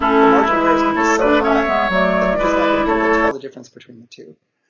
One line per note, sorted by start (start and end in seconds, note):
0.00 0.48 A3
0.00 0.47 C#4
0.00 0.93 E4
0.00 0.46 A4
0.46 0.94 G#3
0.46 1.20 E4
0.46 0.94 B4
0.94 1.65 A3
0.94 1.19 A4
0.94 1.18 C#5
1.19 1.41 D4
1.19 1.43 B4
1.19 1.43 D5
1.41 1.64 C#4
1.41 2.38 C#5
1.41 1.91 E5
1.66 1.89 G#3
1.66 1.89 B3
1.89 2.36 F#3
1.89 2.38 A3
1.89 2.87 D5
2.37 2.85 G#3
2.37 3.31 E4
2.37 2.85 B4
2.85 3.31 A3
2.85 3.31 A4
2.85 3.31 C#5